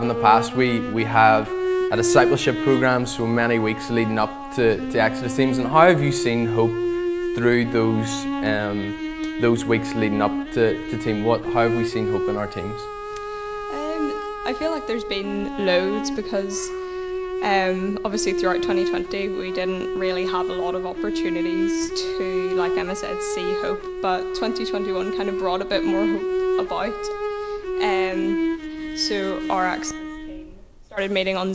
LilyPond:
\new Staff \with { instrumentName = "viola" } { \time 4/4 \tempo 4 = 63 ais8 b8 cis'8 fis'8 f'8 dis'8 cis'4~ | cis'4 c'4 f'2 | cis'4 dis'4 cis'4 dis'4 | f'8 fis'8 gis'2. |
cis'4 fis'2 f'4 | fis'2 e'4 fis'4 | gis'4 fis'2 e'8 fis'8 | gis'4 fis'8 e'8 dis'2 | }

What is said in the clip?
in the past, we we have a discipleship program, so many weeks leading up to, to Exodus teams. And how have you seen hope through those um, those weeks leading up to, to team? What how have we seen hope in our teams? Um, I feel like there's been loads because um, obviously throughout 2020 we didn't really have a lot of opportunities to, like Emma said, see hope. But 2021 kind of brought a bit more hope about. Um, so our access team started meeting on